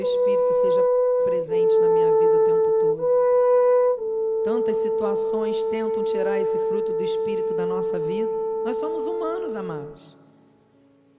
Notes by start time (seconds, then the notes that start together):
0.00 B4
1.48 A4
2.98 B4
3.97 A4